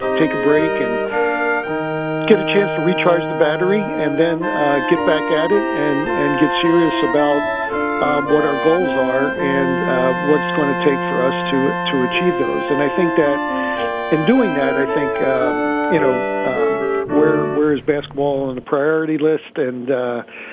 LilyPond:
<<
  \new Staff \with { instrumentName = "trumpet" } { \time 4/4 \tempo 4 = 109 dis''2 f''4 g''4~ | g''1 | a''4 ais''2 a''4 | ais''4 a''4 f''4 g''4~ |
g''4 a''2.~ | a''2~ a''8 g''8 a''4~ | a''4 g''2 a''8 g''8 | fis''4 e''2 d''4 | }
  \new Staff \with { instrumentName = "clarinet" } { \time 4/4 g'8 gis'8 ais'2.~ | ais'1 | c''4 ais'4 c''2~ | c''4 e''4 a'4 d''4 |
c''1~ | c''1 | d''2 c''8 ais'8 a'4~ | a'4 b'4 a'8 g'8 fis'4 | }
  \new Staff \with { instrumentName = "trombone" } { \time 4/4 dis'2 d'4 dis'4~ | dis'1 | f'2 g'4 f'4~ | f'4 e'4 f'2 |
e'4 f'2.~ | f'1~ | f'2 e'2 | d'2 cis'4 a4 | }
  \new Staff \with { instrumentName = "tuba" } { \time 4/4 c'4 g4 ais4 dis4~ | dis2. dis'4~ | dis'4 d'4 e'4 f'4~ | f'8 e'8 d'8 cis'8 d'8 c'8 ais4 |
c'4 f2.~ | f2 f'4. e'8 | d'8 c'8 ais4 c'4 cis'4 | d'4 g4 a4 d4 | }
>>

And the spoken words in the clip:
take a break and get a chance to recharge the battery, and then uh, get back at it and and get serious about um, what our goals are and uh, what's going to take for us to to achieve those. And I think that in doing that, I think um, you know um, where where is basketball on the priority list, and uh,